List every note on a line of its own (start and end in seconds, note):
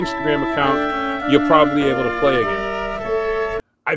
0.00 0.60 C#4
0.00 0.60 E4
0.00 1.79 E5
0.00 0.59 A5
0.59 1.20 A3
0.59 0.90 D4
0.59 1.19 G5
0.90 1.20 C#4
1.19 1.80 D4
1.19 2.39 F5
1.79 2.41 A#3
1.79 2.42 F4
1.79 3.00 D5
2.41 3.01 G3
2.41 2.99 A#4
2.41 3.60 E5
2.99 3.60 A3
2.99 3.59 A4
2.99 3.60 C#5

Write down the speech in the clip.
Instagram account. You're probably able to play again. I